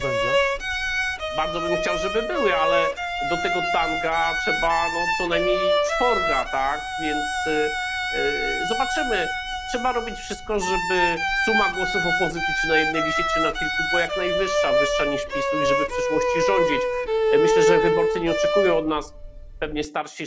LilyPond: \new Staff \with { instrumentName = "violin" } { \time 4/4 \tempo 4 = 102 cis''4 fis''4 dis''2 | cis''4 f''2 fis''4 | a''4 d''4 e''4 fis''4~ | fis''1~ |
fis''2 a''4 g''4 | fis''4 g''4 e''4 fis''4 | d''2 cis''4 b'4~ | b'4 a'2 d''4 | }